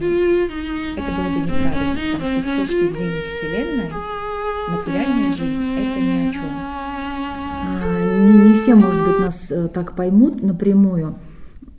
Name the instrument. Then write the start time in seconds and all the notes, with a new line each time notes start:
viola
0.00 F4
0.49 D#4
0.97 C#4
1.48 C4
1.72 C#4
1.96 D#4
2.19 C4
2.43 C#4
2.68 F4
2.94 A#4
3.90 G#4
4.86 C#4
5.38 C4
6.33 C#4
7.80 A4
8.80 G4